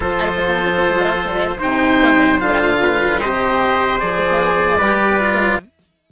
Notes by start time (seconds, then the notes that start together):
0.00 F3 F4 A4 C5
1.58 C3 D#4 C5 G5
2.39 D3 F4 F5
2.82 B4
3.20 C3 G4 C5 D#5
3.99 F3 G#4 D5
4.77 G3 G4 B4
5.20 F4